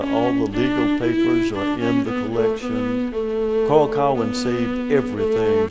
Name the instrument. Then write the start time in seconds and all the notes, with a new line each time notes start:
viola
0.00 C#4
0.53 D4
1.01 E4
1.54 D4
1.79 C#4
2.05 B3
2.33 A3
2.60 B3
3.12 A3
4.15 B3
5.17 A3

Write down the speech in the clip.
all the legal papers are in the collection. Carl Cowan saved everything,